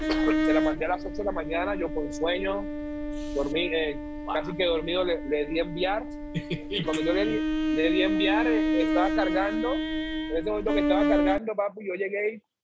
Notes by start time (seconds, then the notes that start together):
0.00 D#4
0.75 D4
6.85 D#4
10.67 D4